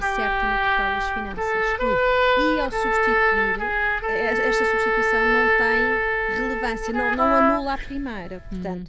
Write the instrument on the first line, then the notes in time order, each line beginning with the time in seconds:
oboe
0.00 G4
1.37 A4
1.78 B4
2.71 A4
3.58 G#4
4.01 A4
6.93 G#4
7.17 E4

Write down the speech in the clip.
certa no portal das finanças. Ui. E ao substituir, esta substituição não tem relevância, não, não anula a primeira. Portanto,